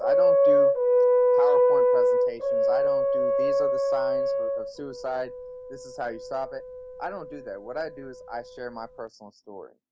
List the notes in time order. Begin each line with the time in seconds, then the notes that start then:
0.00 C#5
0.74 B4
2.39 C#5
4.74 B4